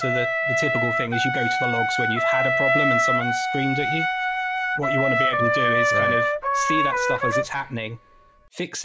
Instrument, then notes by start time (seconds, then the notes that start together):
trumpet
0.00 E5
1.11 F#5
2.16 E5
3.21 F#5
4.81 E5
5.32 D5
6.42 C#5
6.91 B4
7.19 C#5
7.31 D5